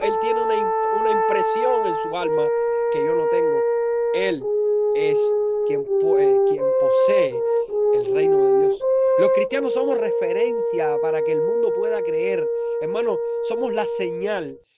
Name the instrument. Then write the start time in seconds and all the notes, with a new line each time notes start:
horn
0.00 A4
2.20 A#4
4.40 G#4
5.86 G4
6.57 C5
7.31 A#4
7.68 G#4
8.03 G4
8.80 C5
9.50 A#4